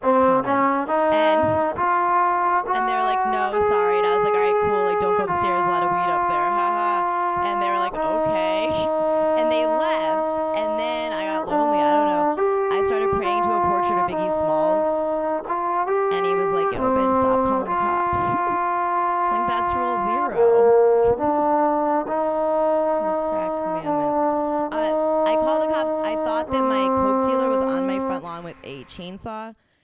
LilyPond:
\new Staff \with { instrumentName = "trombone" } { \time 4/4 \tempo 4 = 68 c'8 cis'8 dis'4 f'4 fis'4 | gis'2 f'2~ | f'4 dis'2.~ | dis'4 d'4 g'4 f'4 |
dis'4. f'8 g'4 c'4 | f'2. ais4 | d'4 dis'2 d'4 | dis'2 c'2 | }